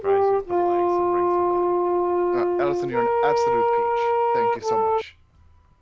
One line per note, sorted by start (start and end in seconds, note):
0.00 0.42 G4
0.44 2.91 F4
2.91 4.58 A#4
4.61 5.02 A4